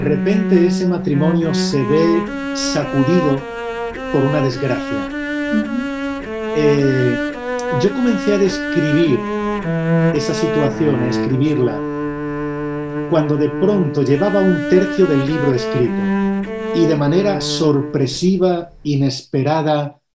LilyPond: \new Staff \with { instrumentName = "cello" } { \time 4/4 \tempo 4 = 106 fis2 f8 fis8 gis4 | cis'4 c'4 ais4 c'4 | cis'4 d'4 cis'4 a4 | d'4 b4 cis'4 d'4 |
gis4 e4 a4 a,4 | d1~ | d4 d'4. cis'8 b8 a8 | g4 a4 d2 | }